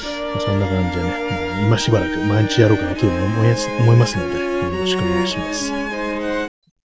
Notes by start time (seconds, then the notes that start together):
0.00 A#3 D4 A#4 D5
0.59 F5
1.77 D#4 G5
2.38 D4
2.94 C4 C5 G#5
3.53 G#3
4.14 C#4 F4 C#5
4.71 F#3 F#4 A#5
5.01 F4
5.29 G#3 D#4 G#5
5.59 C#4
5.90 D#4 C5
6.20 F#5